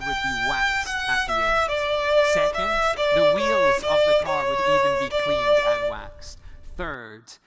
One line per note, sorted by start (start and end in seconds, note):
0.00 0.85 G5
0.86 1.28 F#5
1.28 1.68 E5
1.68 2.52 D5
2.54 2.96 E5
2.97 3.38 D5
3.38 3.80 C#5
3.82 4.24 D5
4.25 5.10 C#5
5.10 5.95 D5